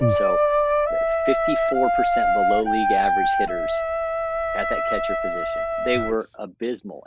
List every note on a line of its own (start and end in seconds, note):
0.00 0.86 D5
0.86 1.73 E5
1.73 2.61 F5
2.64 3.47 G5
3.47 6.12 E5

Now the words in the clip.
Oof. So 54% below league average hitters at that catcher position. They were abysmal.